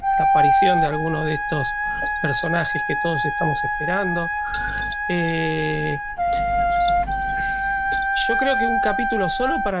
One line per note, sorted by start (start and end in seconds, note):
0.00 0.88 G5
0.90 6.17 G#5
6.17 7.05 F5
7.05 9.70 G5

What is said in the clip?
la aparición de alguno de estos personajes que todos estamos esperando. Eh, yo creo que un capítulo solo para